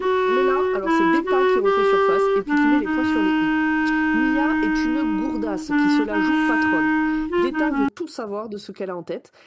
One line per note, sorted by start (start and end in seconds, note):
0.00 0.81 F#4
0.83 1.23 E4
1.23 1.62 F#4
1.62 2.43 G4
2.45 2.82 D4
2.82 5.66 D#4
5.66 6.06 D4
6.09 7.29 D#4
7.29 7.49 F4
7.50 7.70 D#4
7.70 7.89 C#4